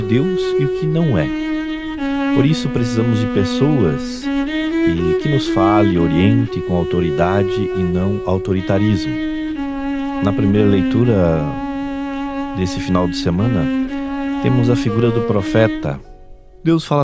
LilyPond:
\new Staff \with { instrumentName = "viola" } { \time 4/4 \tempo 4 = 121 fis'2 dis'2 | cis'4 b2.~ | b8 cis'8 dis'8 e'8 fis'8 dis'8 e'4 | cis'4 fis'2.~ |
fis'4~ fis'16 dis'2 cis'8.~ | cis'4~ cis'16 c'4 cis'4.~ cis'16~ | cis'2. c'4 | cis'2 ais4 dis'4 | }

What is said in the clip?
Deus e o que não é. Por isso precisamos de pessoas e que nos fale oriente com autoridade e não autoritarismo. Na primeira leitura desse final de semana, temos a figura do profeta. Deus fala